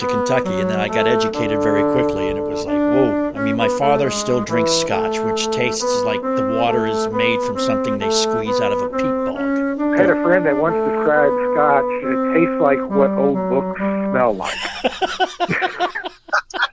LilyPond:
\new Staff \with { instrumentName = "bassoon" } { \time 4/4 \tempo 4 = 135 b4 fis4 a4 d4~ | d2 d'4. cis'8 | b8 a8 gis4 e4 a4~ | a4 b4 c'4 a4 |
b4 c'4 a4 b4 | c'4 cis'4 d'2 | a4 b2 c'4~ | c'4 g4 fis4 g4 | }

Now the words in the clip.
to kentucky and then i got educated very quickly and it was like whoa i mean my father still drinks scotch which tastes like the water is made from something they squeeze out of a peat bog I had a friend that once described Scotch. It tastes like what old books smell like.